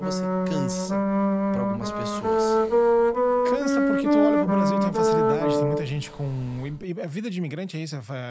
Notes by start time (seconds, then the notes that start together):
0.00 F#3
0.88 G3
1.81 G#3
2.22 A3
2.69 A#3
3.13 B3
3.58 C#4
4.03 D4
4.46 G3
4.92 A3
5.37 D3